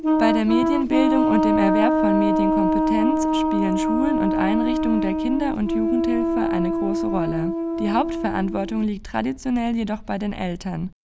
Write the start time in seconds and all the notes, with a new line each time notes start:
0.00 D#4
0.43 E4
0.86 D#4
5.57 E4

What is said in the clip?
Bei der Medienbildung und dem Erwerb von Medienkompetenz spielen Schulen und Einrichtungen der Kinder- und Jugendhilfe eine große Rolle. Die Hauptverantwortung liegt traditionell jedoch bei den Eltern.